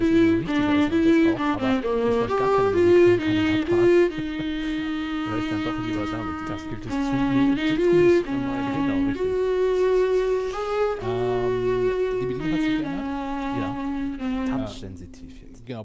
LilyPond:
\new Staff \with { instrumentName = "viola" } { \time 4/4 \tempo 4 = 131 e'4 d'4 e'4 d'8 c'8 | ais4 g'4 f'4 dis'4 | f'4 dis'2.~ | dis'2. cis'4~ |
cis'8 dis'8 f'4 cis'2 | fis'2. gis'4 | fis'2. dis'4 | cis'2. c'4 | }